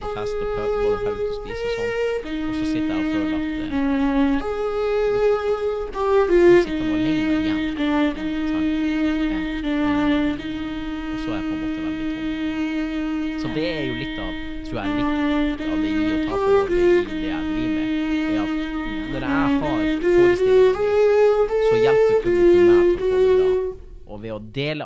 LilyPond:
\new Staff \with { instrumentName = "viola" } { \time 4/4 \tempo 4 = 81 gis'2 ais'4 dis'4~ | dis'4 cis'4 gis'2 | g'8 f'8 dis'4. d'8 dis'4~ | dis'4 d'4 dis'2~ |
dis'1 | d'4 dis'4 g'8 f'8 dis'4~ | dis'2 cis'8 dis'8 f'8 fis'8 | gis'4 a'4 f'4 fis'4 | }